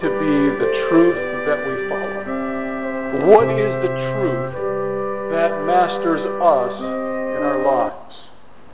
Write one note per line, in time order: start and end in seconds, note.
0.00 0.57 G3
0.00 7.89 G4
0.00 0.58 B4
0.00 2.26 D5
0.57 1.14 A3
0.57 1.13 C5
1.13 1.71 B3
1.13 2.83 D5
1.71 2.25 G3
2.25 3.38 C4
2.25 4.52 E5
2.83 3.11 C5
3.12 3.39 B4
3.38 4.51 C3
3.38 4.51 C5
4.51 6.78 G3
4.51 6.77 B4
4.51 6.80 D5
6.78 7.34 C4
6.78 7.89 C5
6.78 7.89 D#5
7.36 7.89 D4